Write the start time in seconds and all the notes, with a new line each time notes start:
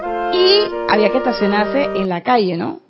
0.00 A3 F4 C5 F5
0.34 D#5
0.69 A#3 A#4 D5
1.36 G3 G4 D#5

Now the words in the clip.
y había que estacionarse en la calle, ¿no?